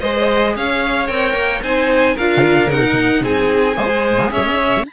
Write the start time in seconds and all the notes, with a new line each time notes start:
0.00 G#3 G#4 C5 D#5
0.56 C#4 C#5 F5
1.07 C4 A#4 G5
1.33 A#3
1.62 C4 D#4 C5 G#5
2.14 D4 F4 A#4 F5
2.68 D#4 F#5
3.22 C4 G#4 G#5
3.75 G#3 G#4 C5
4.31 C#4 C#5 E5